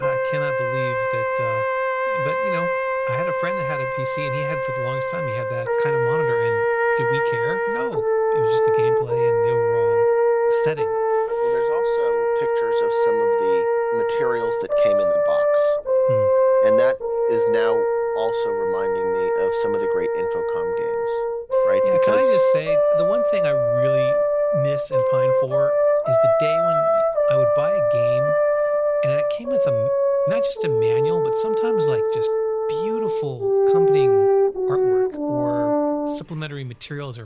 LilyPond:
\new Staff \with { instrumentName = "horn" } { \time 4/4 \tempo 4 = 53 c''1~ | c''4 ais'2 a'4 | ais'4. a'8 ais'2~ | ais'4 d''4 c''4 ais'4~ |
ais'2. c''4 | d''2 c''8 d''8 e''4 | d''2 cis''4 a'4~ | a'4. g'4 fis'8 d'4 | }